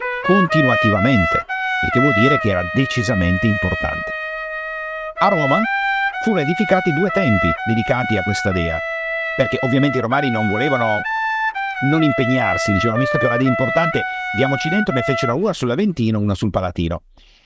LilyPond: \new Staff \with { instrumentName = "trumpet" } { \time 4/4 \tempo 4 = 125 b'8 cis''8 dis''4 e''4 fis''4 | e''4 dis''2.~ | dis''2~ dis''8. e''4 g''16~ | g''8. fis''2 e''4 fis''16~ |
fis''4.~ fis''16 e''2~ e''16~ | e''4 fis''2 a''4 | g''8 fis''8 e''2 d''4 | e''4 fis''2 e''4 | }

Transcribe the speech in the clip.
Continuativamente, il che vuol dire che era decisamente importante. A Roma furono edificati due templi dedicati a questa dea, perché ovviamente i romani non volevano non impegnarsi, dicevano, visto che è una dea importante, diamoci dentro, ne fecero una sull'Aventino, una sul Palatino.